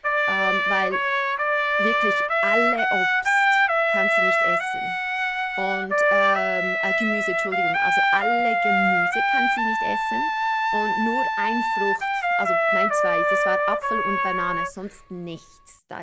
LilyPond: \new Staff \with { instrumentName = "trumpet" } { \time 4/4 \tempo 4 = 130 d''2 cis''4 d''4~ | d''4 e''4 fis''4 g''4 | e''2 fis''2~ | fis''8. d''4 e''2~ e''16~ |
e''16 f''8 g''4 f''2 g''16~ | g''8. a''2.~ a''16~ | a''2 g''8 f''8 e''4 | d''2 cis''2 | }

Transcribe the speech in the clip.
ähm, weil wirklich alle Obst, kann sie nicht essen. Und ähm, äh, Gemüse, Entschuldigung, also alle Gemüse kann sie nicht essen und nur ein Frucht, also nein, zwei, das war Apfel und Banane, sonst nichts, da